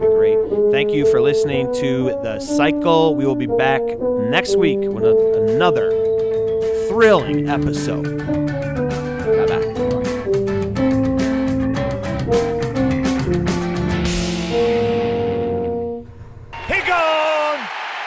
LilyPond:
\new Staff \with { instrumentName = "tuba" } { \time 4/4 \tempo 4 = 120 a4 gis4 a4 b4 | cis'4 d'2 ais4 | b4 g4 a2~ | a2~ a8 d4.~ |
d8 d'8 cis'8 b4 a4 b8~ | b8 g4 c'2 cis'8~ | cis'8 ais4 c'4 f4.~ | f4 ais2. | }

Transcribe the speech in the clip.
be great. Thank you for listening to The Cycle. We will be back next week with a- another thrilling episode. Bye bye. He gone.